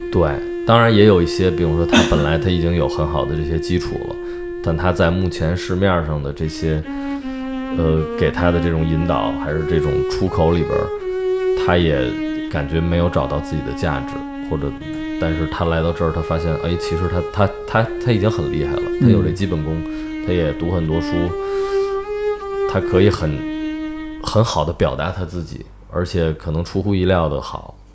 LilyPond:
\new Staff \with { instrumentName = "viola" } { \time 4/4 \tempo 4 = 79 f'1~ | f'1~ | f'8 dis'8 cis'8 c'4 ais8 c'8 cis'8~ | cis'8 fis'4 gis'4 fis'4 dis'8~ |
dis'8 cis'2. dis'8~ | dis'8 gis'2. f'8~ | f'4. dis'2 d'8 | g'4 gis'8 g'8 f'8 dis'4. | }